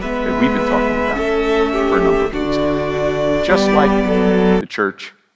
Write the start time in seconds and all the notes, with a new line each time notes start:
0.00 G#3 B3 B4 E5
1.12 A3 C#4 A4
1.72 G4
2.32 D3 D4 F#4 D5
3.46 G3 B3 G4
4.04 F#3 A4